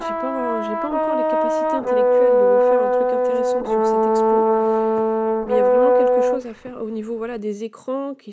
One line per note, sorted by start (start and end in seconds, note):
0.00 0.91 E4
0.91 1.82 D#4
1.82 3.64 B3
3.66 5.47 A3
5.47 6.38 B3